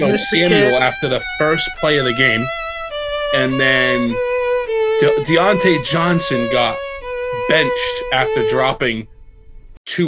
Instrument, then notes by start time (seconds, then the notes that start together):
violin
0.00 G5
1.17 F#5
1.77 E5
2.90 D5
3.50 C#5
4.10 B4
4.67 A4
5.26 B4
5.86 C#5
7.01 B4
8.18 A4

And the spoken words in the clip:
Deebo Samuel Kid. after the first play of the game, and then De- Diontae Johnson got benched after dropping two